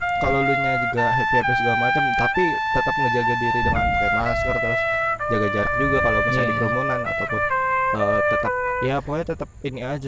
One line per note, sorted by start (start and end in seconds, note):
0.00 0.94 F5
0.96 1.42 A5
1.42 2.34 G5
2.34 3.75 A5
3.75 4.21 F5
4.24 5.18 E5
5.19 7.05 D5
7.05 7.28 E5
7.28 7.50 D5
7.50 7.97 C5
7.98 8.44 D5
8.44 8.91 B4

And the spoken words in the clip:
Kalau lu nya juga happy happy segala macam tapi tetap ngejaga diri dengan pakai masker terus jaga jarak juga kalau misalnya di Iya. kerumunan ataupun eh, tetap ya pokoknya tetap ini aja